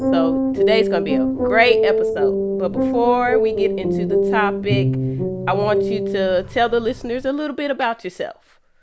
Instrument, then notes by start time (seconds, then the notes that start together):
tuba
0.00 C4
0.56 G3
1.08 C4
1.38 B3
1.64 A3
2.17 G3
2.75 C4
3.02 B3
3.28 A3
3.55 G3
3.83 F3
4.08 G3
4.69 C3
5.18 F#3
5.70 G3